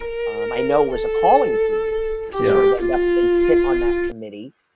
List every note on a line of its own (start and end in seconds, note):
0.00 0.91 A#4
0.91 2.30 A4
2.32 2.78 G4
2.79 4.12 F4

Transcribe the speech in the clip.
um, i know it was a calling for you to yeah. sort of end up and sit on that committee